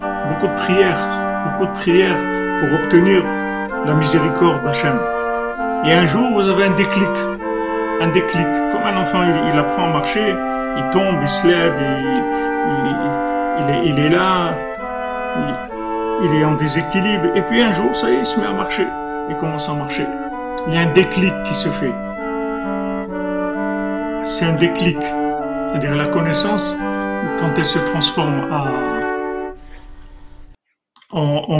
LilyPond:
<<
  \new Staff \with { instrumentName = "flute" } { \time 4/4 \tempo 4 = 65 g'2 a'4 ais'4 | c''4 d''4 f''8 dis''16 f''16 d''4 | c''4 f''2 e''4 | d''4 g''4 f''4 e''4~ |
e''4 cis''4 fis''2~ | fis''2. e''4~ | e''4 d''8 e''4. fis''8 e''8 | d''4 b'2 a'4 | }
  \new Staff \with { instrumentName = "oboe" } { \time 4/4 d'2 a'4. g'8 | f'2. ais'4 | a'2 g'2~ | g'2.~ g'8 a'8 |
b'4 a'2.~ | a'2 b'2 | a'1~ | a'4 g'2 fis'4 | }
  \new Staff \with { instrumentName = "clarinet" } { \time 4/4 ais2 d'2 | c'4 ais4 c'4 g'8 f'8 | e'4 d'2 c'4 | b8 c'8 d'2 c'4 |
b4 e'4 d'2~ | d'1 | cis'4 d'4. cis'8 d'8 cis'8 | d'4. cis'8 d'8 e'8 fis'4 | }
  \new Staff \with { instrumentName = "bassoon" } { \time 4/4 g,4 g4 fis4 g4 | a4 ais4 a4 g4 | a4 d'4 b4 c'4 | g8 a8 ais4 b4 c'4 |
gis4 a4 d2~ | d4 d'8 cis'8 b8 a8 g4 | a8 g8 fis8 g8 a4 d4 | fis4 g8 a8 b8 cis'8 d'4 | }
>>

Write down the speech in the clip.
beaucoup de prières, beaucoup de prières pour obtenir la miséricorde d'Hachem. Et un jour, vous avez un déclic, un déclic. Comme un enfant, il, apprend à marcher, il tombe, il se lève, il, est, il est là, il, est en déséquilibre. Et puis un jour, ça y est, il se met à marcher. Il commence à marcher. Il y a un déclic qui se fait. C'est un déclic. C'est-à-dire la connaissance, quand elle se transforme en,